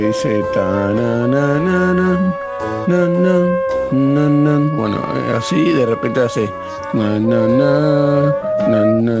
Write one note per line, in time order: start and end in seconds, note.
0.00 1.20 C5
1.20 3.00 C#5
3.00 3.89 C5
3.89 7.19 C#5
7.23 7.80 C5
7.80 8.40 C#5
8.41 9.00 D#5